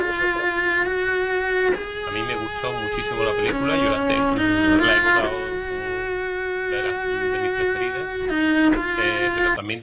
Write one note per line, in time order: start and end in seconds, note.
0.00 0.85 F4
0.85 1.72 F#4
1.74 3.48 G#4
3.51 4.37 C#4
4.37 4.79 D#4
4.79 5.23 F4
5.25 8.29 F#4
8.29 8.72 D#4
8.75 9.57 F4